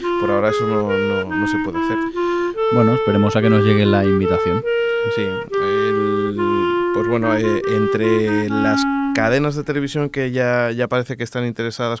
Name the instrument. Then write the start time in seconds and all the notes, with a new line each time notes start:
clarinet
0.00 F4
0.43 G#4
0.85 A#4
1.26 D#4
1.70 E4
2.12 F4
2.54 A4
3.39 G4
3.81 F4
4.01 G4
4.21 A4
4.62 A#4
5.49 G4
6.34 F4
7.18 D#4
7.40 F4
7.60 G4
7.99 F4
8.23 D#4
8.45 C#4